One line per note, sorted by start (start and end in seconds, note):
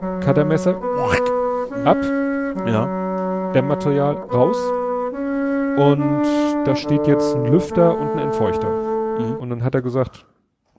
0.00 0.80 F#3
0.80 1.66 B3
1.69 2.54 C#4
2.54 4.25 F#3
4.27 5.11 B3
5.11 5.96 C#4
5.96 6.81 D4
6.81 7.67 D3
7.69 9.40 A3